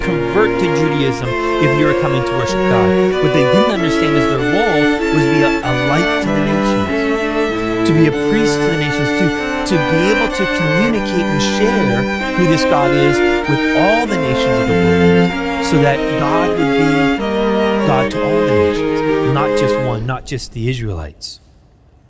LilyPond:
<<
  \new Staff \with { instrumentName = "violin" } { \time 4/4 \tempo 4 = 96 ais'2 c''4 cis''4~ | cis''4 d''4 e''4 fis''4 | a''4 fis''4 e''2~ | e''4 fis''2~ fis''8 g''8~ |
g''8 fis''4 g''2~ g''8~ | g''8 f''4 g''4 f''4.~ | f''4. dis''4 f''4 dis''8~ | dis''8 cis''8 c''4 ais'4 c''4 | }
  \new Staff \with { instrumentName = "violin" } { \time 4/4 f'2 c''4. ais'8~ | ais'4 b'4 a'2~ | a'4 d''4 b'4 a'4~ | a'2.~ a'8 b'8~ |
b'8 c''4 b'2 c''8~ | c''4 ais'4. c''4 a'8~ | a'8 ais'4. gis'4. ais'8~ | ais'4 gis'4. g'8 gis'4 | }
  \new Staff \with { instrumentName = "viola" } { \time 4/4 cis'2 f'2 | fis'2 e'4 d'4 | e'4 d'2 cis'8 d'8 | e'4 d'2.~ |
d'2.~ d'8 dis'8~ | dis'8 f'4 dis'4 c'4.~ | c'8 cis'4 dis'4 cis'4 ais8~ | ais8 dis'2.~ dis'8 | }
  \new Staff \with { instrumentName = "cello" } { \time 4/4 ais,4 ais4 a4 ais4 | fis4 b4 cis'4 d'4 | cis'4 b8 a8 g4 a4 | a,4 d4 d'4 c'8 b8 |
c'8 d'8 d8 g2 c'8~ | c'8 d'4 dis'4 a4 f8~ | f8 ais4 c'4 cis'4 g8~ | g4 gis4 dis4 gis4 | }
>>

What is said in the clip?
convert to Judaism if you were coming to worship God. What they didn't understand is their role was to be a, a light to the nations, to be a priest to the nations, to, to be able to communicate and share who this God is with all the nations of the world, so that God would be God to all the nations, not just one, not just the Israelites.